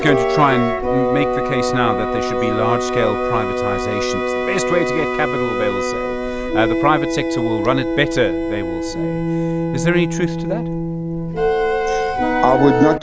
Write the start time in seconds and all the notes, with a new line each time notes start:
0.00 A#3 G4 C#5 E5
0.44 F#4
0.82 B3 B4 D#5
6.49 E4 G#5
8.92 E3
11.33 A3 C5 F#5
12.16 B3 D#4 B4
12.58 A4